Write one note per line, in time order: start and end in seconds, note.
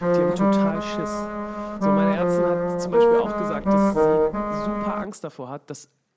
0.00 0.36 F3
0.37 0.72 G3
0.72 1.79 G#3
1.79 2.16 G3
2.16 2.88 F3
2.92 3.23 A#3
3.23 3.59 G#3
3.64 3.93 G3
3.93 4.29 D#3
4.32 5.04 G#3